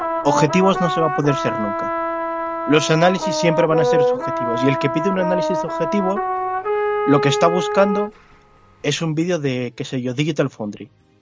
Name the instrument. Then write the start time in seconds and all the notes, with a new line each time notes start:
trombone
0.00 E4
0.24 D4
0.48 E4
0.74 F#4
1.26 E4
3.20 D#4
3.71 B3
4.19 E4
5.18 D#4
5.67 E4
6.15 F#4
6.64 G#4